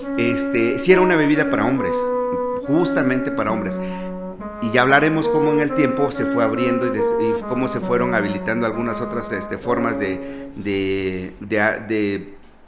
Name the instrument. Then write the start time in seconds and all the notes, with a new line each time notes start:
bassoon
0.00 C#4
0.87 D#4
1.32 C#4
1.75 B3
2.61 C#4
3.47 F#3
4.39 G#3
5.21 A#3
5.68 C4
6.12 C#4
6.54 C4
6.96 A#3
7.40 G#3
7.80 F#3
8.71 G#3
9.62 C#3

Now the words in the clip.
este, si era una bebida para hombres, justamente para hombres. Y ya hablaremos cómo en el tiempo se fue abriendo y, cómo se fueron habilitando algunas otras este, formas de, de, de,